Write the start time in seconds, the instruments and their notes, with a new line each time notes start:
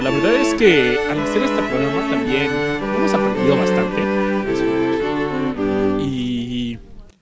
0.00 cello A3, violin C#5 A5
0.08 viola E4
0.60 viola D4, cello D4, violin A4 F#5
1.14 cello G#3, violin B4 E5
1.69 cello A3, viola C#4, violin A4
2.25 cello D3, viola D4, violin F#5
2.79 cello G3, violin G4 B4
3.33 cello F#3, violin A4 C5
3.89 cello G3, violin G4 B4
4.44 cello C3, viola E4, violin A4
5.00 cello D3, viola D4, violin F#4
5.29 viola C4
5.54 cello G2, viola B3, violin D4 G4